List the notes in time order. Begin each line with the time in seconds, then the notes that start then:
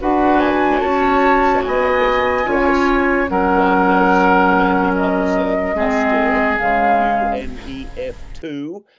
0.00 D4 F#4 B4 F#5
0.39 G#5
0.79 C#4 C#5 A5
1.63 B3 D#5 G#5
2.44 C#4 F4 C#5
3.28 F#3 C#4 A#4 F#5
4.95 D#5
5.74 G#3 C4 G#4
6.57 C#3 G#3 F5